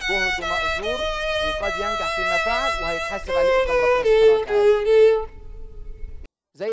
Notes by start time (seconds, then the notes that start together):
0.00 F#5
0.41 E5
0.83 D#5
1.62 E5
3.27 C5
3.66 B4
4.03 A4
4.47 G#4
4.84 A4